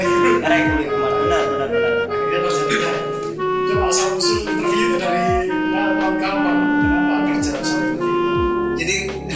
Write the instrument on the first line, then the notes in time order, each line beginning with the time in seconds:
clarinet
0.02 F4
0.41 D#4
0.85 G#4
1.69 A#4
2.07 G#4
3.35 F#4
4.19 F4
4.43 D#4
4.61 F4
5.01 A#3
5.46 D#4
6.31 D4
7.58 D#4
7.97 F4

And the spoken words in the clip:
Rekrutmen. Benar, benar, benar. Akhirnya terjadi. Coba asal usul interview itu dari nah, tahun kapan? Kenapa kerja soal interview? Jadi